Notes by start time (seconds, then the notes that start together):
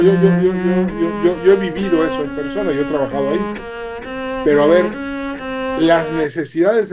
0.00 F3
0.44 F#3
0.90 G#3
1.31 A#3
1.82 C4
2.25 C#4
3.11 G#3
3.58 A#3
4.04 C4
4.49 G#3
4.93 C#4
5.38 C4
5.83 A#3